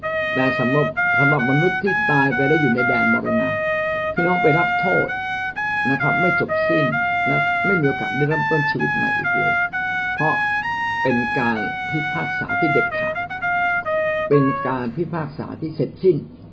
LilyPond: \new Staff \with { instrumentName = "trumpet" } { \time 4/4 \tempo 4 = 130 dis''2 f''4 fis''4 | gis''4 fis''4 f''4 dis''4~ | dis''4 f''2 fis''4 | gis''4 f''4 dis''4 f''4~ |
f''4 fis''4 a''4 gis''4 | f''4 fis''4 gis''4 ais''4 | gis''4 fis''2 f''4 | dis''8 f''16 fis''16 f''4 dis''4 cis''4 | }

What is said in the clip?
แต่สำหรับสำหรับมนุษย์ที่ตายไปแล้วอยู่ในแดนมรณะพี่น้องไปรับโทษนะครับ ไม่จบสิ้นและไม่มีโอกาสได้เริ่มต้นชีวิตใหม่อีกเลยเพราะเป็นการพิพากษาที่เด็ดขาดเป็นการพิพากษาที่เสร็จสิ้น